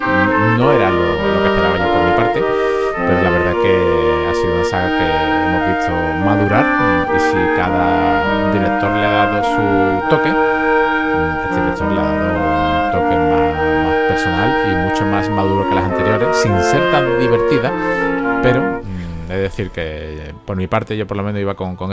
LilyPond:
<<
  \new Staff \with { instrumentName = "flute" } { \time 4/4 \tempo 4 = 102 c''4 d''4 dis''4 f''4 | dis''2 d''2 | g''4. f''8 g''2~ | g''4 f''4 dis''8 f''4.~ |
f''4 g''2. | dis''4 f''2 g''4~ | g''4. gis''8 ais''4 dis''4 | f''8 dis''8 cis''4 c''8 ais'4. | }
  \new Staff \with { instrumentName = "oboe" } { \time 4/4 g'8 a'8 ais'2.~ | ais'4 a'4 ais'2~ | ais'2. d''4 | g'8 gis'8 ais'2 c''4 |
ais'1~ | ais'4 c''4 ais'2~ | ais'2. a'8 ais'8 | c''4. ais'8 a'4 f'4 | }
  \new Staff \with { instrumentName = "clarinet" } { \time 4/4 dis'4 f'4 g'4 f'4 | g'4 c'8 f'2~ f'8 | dis'2. d'4 | dis'4 d'4 dis'2 |
d'4 dis'2~ dis'8 d'8 | dis'2 d'4 dis'4~ | dis'2~ dis'8 f'8 fis'4 | f'2 dis'8 cis'4. | }
  \new Staff \with { instrumentName = "bassoon" } { \time 4/4 c'4 ais8 gis8 g4 d4 | dis4 f4 ais2 | dis'2~ dis'8 d'8 c'8 b8 | ais4 gis4 g4 gis4 |
ais4 dis2~ dis8 f8 | g4 gis4 ais4 dis4~ | dis4 dis'4. cis'8 c'8 ais8 | a8 f8 ais4 f4 ais,4 | }
>>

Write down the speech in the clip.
No era lo, que esperaba yo por mi parte. Pero la verdad que ha sido una saga que hemos visto madurar. Y si cada director le ha dado su toque, mm, este director le ha dado un toque más, más personal y mucho más maduro que las anteriores, sin ser tan divertida. Pero mm, de decir que por mi parte yo por lo menos iba con, con